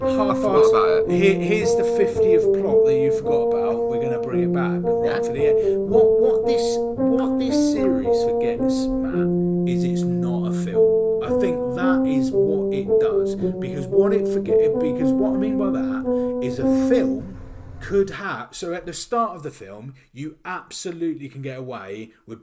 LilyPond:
\new Staff \with { instrumentName = "tuba" } { \time 4/4 \tempo 4 = 112 c'4 a4 f4 ais4 | a8 g8 a4 ais2 | f4 ais4 a8 g8 a4 | ais4 c'4 d'8 c'8 ais4 |
c'4 f2. | a4 b4 c'4 g4 | a8 g8 fis4 g4 a8 b8 | c'2 b4 c'4 | }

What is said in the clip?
I half forgot assed- about it. Here, here's the fiftieth plot that you forgot about. We're going to bring it back right Yeah. for the end. What what this what this series forgets, Matt, is it's not a film. I think that is what it does. Because what it forget eh, because what I mean by that is a film could have so at the start of the film you absolutely can get away with